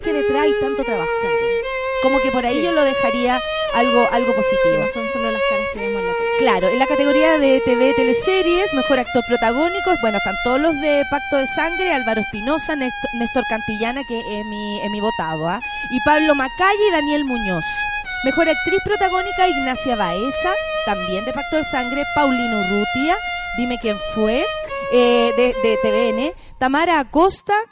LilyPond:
\new Staff \with { instrumentName = "violin" } { \time 4/4 \tempo 4 = 73 gis'4 ais'4 c''4 cis''4 | dis''8 cis''8 c''4 cis''4 ais'4 | c''4 ais'4 dis''4 f''4~ | f''4 g''2 gis''4~ |
gis''4 ais''2 gis''4 | ais''4 gis''4 fis''4 f''4 | dis''2 f''2~ | f''4 dis''4 cis''4 c''4 | }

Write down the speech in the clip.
que detrás hay tanto trabajo. Claro. Como que por ahí Sí. yo lo dejaría algo, algo Que positivo. no son solo las caras que vemos en la tele. Claro, en la categoría de TV teleseries, mejor actor protagónico, bueno, están todos los de Pacto de Sangre, Álvaro Espinosa, Néstor, Néstor Cantillana, que es mi, es mi votado, ¿ah? y Pablo Macaya y Daniel Muñoz. Mejor actriz protagónica, Ignacia Baeza, también de Pacto de Sangre, Paulino Urrutia, Dime quién fue, eh, de, de TVN, Tamara Acosta